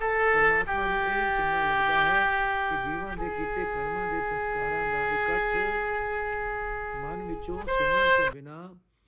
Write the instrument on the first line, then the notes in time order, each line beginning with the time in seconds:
oboe
0.00 A4
0.67 G4
3.17 G#4
7.66 C5